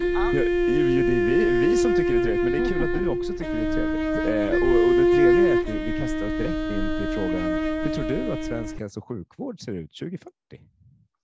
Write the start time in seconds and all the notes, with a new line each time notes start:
0.00 F4
3.41 D#4
4.51 F4
5.64 D#4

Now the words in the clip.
Ja. Ja, ju, det är vi, vi som tycker det är trevligt, men det är kul att du också tycker det är trevligt. Eh, och, och det trevliga är att vi, vi kastar oss direkt in till frågan, hur tror du att svensk hälso och sjukvård ser ut 2040?